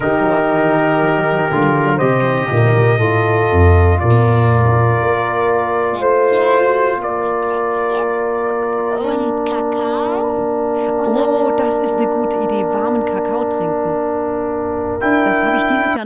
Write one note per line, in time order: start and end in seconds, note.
0.00 1.47 D#3
0.00 1.50 D#4
0.00 1.96 G4
0.00 1.98 A#4
1.50 2.00 D3
1.50 1.99 F4
1.96 2.50 C3
1.96 2.99 G4
1.96 2.46 C5
1.96 3.98 D#5
2.50 2.99 A#2
2.50 2.98 A#4
2.98 3.49 A2
2.98 8.99 F4
2.98 3.98 A4
3.51 4.01 F2
3.99 5.01 A#2
3.99 5.99 A#4
3.99 5.99 D5
5.01 6.00 A#3
5.99 7.00 A3
5.99 6.99 C5
5.99 7.00 C5
7.00 15.00 A#3
7.00 15.96 A#4
7.00 9.01 D5
9.01 15.00 D4
9.01 15.00 F5
15.00 15.96 D4
15.00 15.96 E4
15.00 15.96 G5